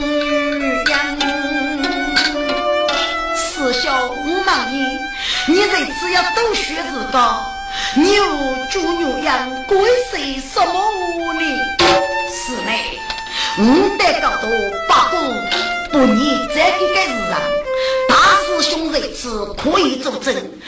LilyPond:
\new Staff \with { instrumentName = "violin" } { \time 4/4 \tempo 4 = 102 d''4 e''8 fis''8 g''4 fis''4 | d''4 e''4 fis''4 g''4~ | g''4 fis''4 a''4 g''4~ | g''1~ |
g''2 a''4 g''4 | a''4 ais''4 a''2 | g''4 e''4 f''4 e''4 | d''4 e''8 d''8 c''4 d''4 | }